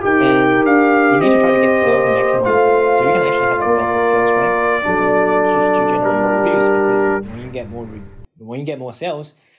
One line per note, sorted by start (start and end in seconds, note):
0.00 0.64 D#4
0.00 2.40 G4
0.00 1.23 A#4
0.00 0.64 G5
0.64 1.22 D4
0.64 1.20 F5
1.20 1.81 C4
1.20 3.61 C5
1.20 2.40 D#5
1.82 2.42 A#3
2.44 3.63 A3
2.44 4.82 F4
2.44 3.60 F5
3.60 4.83 A#3
3.60 4.81 A#4
3.60 6.00 D5
4.82 6.01 F#3
4.82 7.22 D4
4.82 6.05 A4
6.01 7.21 G3
6.01 7.25 G4
6.01 7.24 A#4